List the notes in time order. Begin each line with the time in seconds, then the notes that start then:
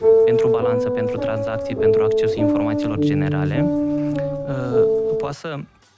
0.01 A3
0.60 B3
1.17 C#4
1.76 A3
2.38 D4
2.94 D3
3.54 D4
4.12 C#4
4.70 A3